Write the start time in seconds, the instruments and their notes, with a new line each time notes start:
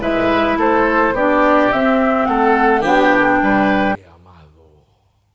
0.00 bassoon G#3, clarinet E4, oboe B4, flute E5
0.56 bassoon A3, oboe A4, flute C5
1.12 bassoon B3, clarinet D4, oboe G4, flute D5
1.72 bassoon C4, clarinet C4, flute E5
2.25 bassoon A3, oboe A4, flute F#5
2.80 bassoon B3, clarinet D4, oboe G4, flute G5
3.42 bassoon G3, oboe B4